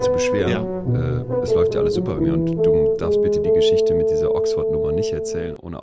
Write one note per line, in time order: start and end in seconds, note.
0.00 0.42 B3
0.43 0.85 F#3
0.85 1.28 B2
1.30 1.47 B3
1.47 1.69 A3
1.69 1.91 G#3
1.94 2.15 F#3
2.16 2.57 E3
2.57 2.99 A3
3.01 3.43 G#3
3.43 5.56 A3